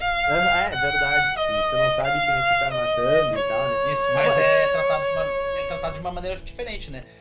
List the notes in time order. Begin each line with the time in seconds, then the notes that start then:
0.00 F5
0.72 F#5
1.36 D#5
2.04 F5
2.70 D#5
3.35 C#5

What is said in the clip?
É, é verdade, que tu não sabe quem é que tá matando e tal, né? Isso, mas Agora... é, tratado de uma, é tratado de uma maneira diferente, né?